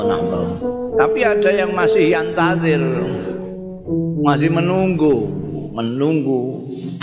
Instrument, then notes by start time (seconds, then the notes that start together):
tuba
0.00 A#3
0.61 B3
0.92 A3
1.20 G#3
1.78 A3
2.37 E3
2.95 F#3
3.87 E3
4.14 D3